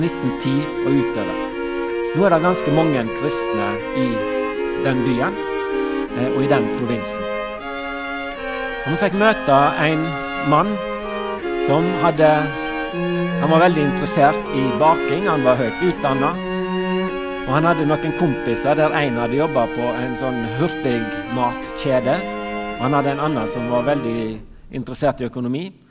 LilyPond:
<<
  \new Staff \with { instrumentName = "violin" } { \time 4/4 \tempo 4 = 79 ais'2. dis''4 | cis''4 c''4 ais'2 | gis'4 dis''4 f''4 g''4 | gis''4 f''4 dis''4 f''4 |
g''4 gis''2 dis''8 f''8 | gis''8 fis''8 gis''8 ais''4 gis''4.~ | gis''4. g''2~ g''8~ | g''4 f''4. dis''4. | }
  \new Staff \with { instrumentName = "violin" } { \time 4/4 f'2 ais'4 c''4 | ais'4. gis'4 g'16 f'16 g'4 | dis'4 c''4 cis''2 | dis''4 cis''4 c''8 ais'8 gis'4 |
cis''2~ cis''8 c''8 ais'8 gis'8~ | gis'8 ais'8 b'8 cis''4. b'8 ais'8~ | ais'1 | c''2 ais'2 | }
  \new Staff \with { instrumentName = "viola" } { \time 4/4 cis'8 dis'8 f'8 dis'8 f'4 fis'4 | f'4 dis'4 f'4 dis'8 cis'8 | c'4 gis'2 ais'4 | gis'2~ gis'8 g'8 f'8 dis'8 |
cis'8 dis'8 f'8 ais'8 gis'4 fis'8 f'8 | dis'8 cis'4 fis'4. f'4~ | f'4. dis'2~ dis'8~ | dis'2 d'4 g'4 | }
  \new Staff \with { instrumentName = "cello" } { \time 4/4 ais8 c'8 cis'8 c'8 cis'8 ais8 a4 | ais4 c'4 cis'4 dis'4 | gis2 cis'4 c'8 ais8 | c'4 cis'4 gis4 cis'8 c'8 |
ais4 f4 fis8 gis4 cis'8 | b8 ais8 gis8 fis4 cis'4 d'8~ | d'4. dis'2 d'8 | c'8 ais8 gis4 ais4 dis4 | }
>>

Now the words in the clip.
1910 og utover. Nå er det ganske mange kristne i den byen eh, og i den provinsen. Og Vi fikk møte en mann som hadde Han var veldig interessert i baking, han var høyt utdanna. Og han hadde noen kompiser der en hadde jobba på en sånn hurtigmatkjede. Og han hadde en annen som var veldig interessert i økonomi.